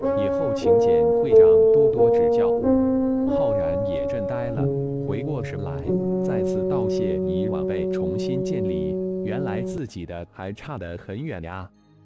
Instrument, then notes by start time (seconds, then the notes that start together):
tuba
0.01 C#4
0.64 A#3
1.29 A3
1.97 A#3
2.63 C4
3.26 C#4
4.55 C#3
5.86 F#3